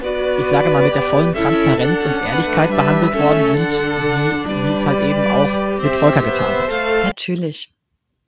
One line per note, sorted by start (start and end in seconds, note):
0.00 1.33 B3
0.00 0.89 F#4
0.00 1.33 B4
0.00 1.34 D5
0.89 1.34 G4
1.33 1.77 C#4
1.33 1.79 E4
1.33 2.22 A4
1.33 1.78 E5
1.79 3.11 D4
1.79 2.02 D4
1.79 2.70 F#5
2.02 2.22 C#4
2.22 2.44 B3
2.22 3.13 B4
2.44 2.67 A3
2.68 3.12 G3
2.68 3.56 E5
3.11 3.55 A3
3.11 3.56 C#4
3.11 4.46 A4
3.55 4.44 D3
3.55 4.90 D4
3.55 4.45 F#5
4.45 5.77 G3
4.45 5.79 B4
4.45 5.79 D5
4.90 6.67 G4
5.77 6.22 C4
5.77 7.12 C5
5.77 6.69 E5
6.24 6.68 B3
6.67 7.12 A3
6.67 7.11 A4
6.67 7.12 F5